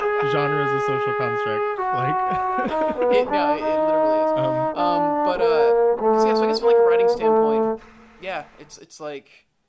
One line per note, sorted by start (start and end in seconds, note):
0.00 1.77 G#4
1.77 2.67 F#4
2.69 2.95 D#4
2.95 3.25 B3
3.29 3.59 D4
3.59 4.75 D#4
4.75 5.35 D4
5.37 5.97 A#3
5.99 6.59 A3
6.59 7.18 A#3
7.18 7.78 A3